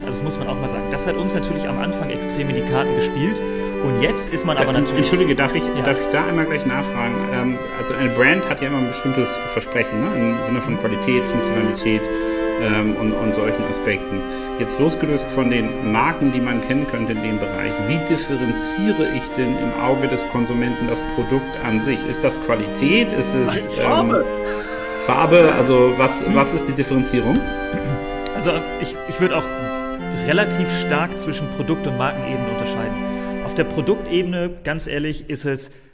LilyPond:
<<
  \new Staff \with { instrumentName = "violin" } { \time 4/4 \tempo 4 = 56 b'2 a'4 b'4 | c''4 d''2 e''4 | f''4 e''4 d''4 c''4 | d''4 dis''2. |
f''4 g''4 f''4 g''4~ | g''4 dis''4 c''4 f''4~ | f''4 g''4 f''4 e''4 | f''4 d''2. | }
  \new Staff \with { instrumentName = "violin" } { \time 4/4 g'2 a'4. g'8 | fis'4 g'4 b'4 c''4 | d''4 c''4 b'4 a'4 | g'1 |
ais'1~ | ais'2 gis'4 c''4 | ais'8 gis'8 g'2. | a'4 g'2. | }
  \new Staff \with { instrumentName = "viola" } { \time 4/4 d'1 | c'4 b8 d'8 g'2~ | g'2~ g'8 f'8 e'4 | d'4 c'2. |
d'4 dis'4 d'4 dis'4~ | dis'2.~ dis'8 c'8 | cis'4 d'2 c'4~ | c'2 b2 | }
  \new Staff \with { instrumentName = "cello" } { \time 4/4 g,4 g4 fis4 g4 | a4 b4 g4 c'4 | b4 c'4 g4 a4 | b4 c'4 c4 c'4 |
ais4 dis'4 ais4 dis4~ | dis4 g4 gis4 a4 | ais4 b2 c'4 | f4 g2. | }
>>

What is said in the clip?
Also das muss man auch mal sagen. Das hat uns natürlich am Anfang extrem in die Karten gespielt und jetzt ist man aber natürlich... Entschuldige, darf ich, ja. darf ich da einmal gleich nachfragen? Ähm, also eine Brand hat ja immer ein bestimmtes Versprechen, ne? im Sinne von Qualität, Funktionalität ähm, und, und solchen Aspekten. Jetzt losgelöst von den Marken, die man kennen könnte in dem Bereich, wie differenziere ich denn im Auge des Konsumenten das Produkt an sich? Ist das Qualität? Ist es Nein, Farbe? Ähm, Farbe? Also was, hm. was ist die Differenzierung? Also ich, ich würde auch relativ stark zwischen Produkt- und Markenebene unterscheiden. Auf der Produktebene, ganz ehrlich, ist es